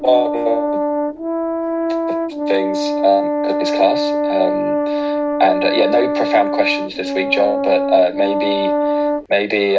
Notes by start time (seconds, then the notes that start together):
0.00 D4
1.15 E4
2.30 D4
6.93 C#4
8.08 D4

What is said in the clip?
of the things um, of this class. Um, and uh, yeah, no profound questions this week, John, but uh, maybe maybe